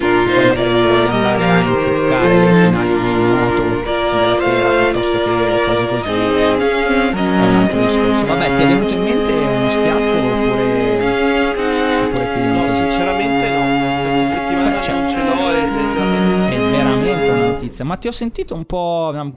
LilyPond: <<
  \new Staff \with { instrumentName = "violin" } { \time 4/4 \tempo 4 = 109 ais'8 c''8 d''4 dis''8 f''8 c''4~ | c''4 ais'2 d''4 | f''4 d''2 dis''4 | f''4 dis''2 f''4 |
dis''1 | f''4 fis''4 f''2~ | f''1~ | f''4 dis''2 f''4 | }
  \new Staff \with { instrumentName = "violin" } { \time 4/4 f'4 ais'2. | a'4 f'2 ais'4 | c''4 ais'2 gis'4~ | gis'4 ais'4 gis'2~ |
gis'1~ | gis'1~ | gis'1 | ais'2 gis'2 | }
  \new Staff \with { instrumentName = "viola" } { \time 4/4 d'8 dis'8 f'4 g'2 | f'8 dis'8 d'2 f'4~ | f'2. dis'4 | cis'8 c'8 cis'4 c'4 cis'4 |
c'1 | cis'4 dis'4 cis'2~ | cis'1~ | cis'2 c'4 gis4 | }
  \new Staff \with { instrumentName = "cello" } { \time 4/4 ais,4 ais8 a8 g8 f8 dis4 | f4 ais,2 ais4 | a4 ais2 c'4 | cis'4 fis4 gis4 cis4 |
gis1 | cis'4 c'4 cis'2 | cis2 cis'4. c'8 | ais8 gis8 fis4 gis4 cis4 | }
>>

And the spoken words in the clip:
che poi magari non voglia andare a incriccare le finali di nuoto della sera piuttosto che cose così è è un altro discorso. Vabbè, ti è venuto in mente uno schiaffo oppure Oppure chiudiamo no, così? sinceramente no. Questa settimana cioè, non ce l'ho ed è già una notizia. È veramente una notizia. Ma ti ho sentito un po'.